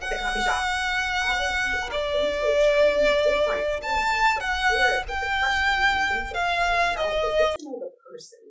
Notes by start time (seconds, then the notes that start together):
0.00 F#5
1.91 D5
3.82 A5
4.40 F#5
5.08 G5
6.33 F5
6.96 D#5